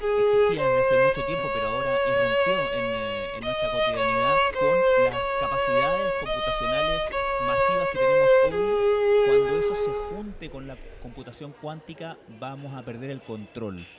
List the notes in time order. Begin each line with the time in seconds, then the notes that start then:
0.00 G#4
0.57 C5
1.14 C#5
3.42 D#5
3.96 C#5
4.54 C5
5.12 C#5
6.25 D#5
7.11 C#5
7.95 C5
8.50 G#4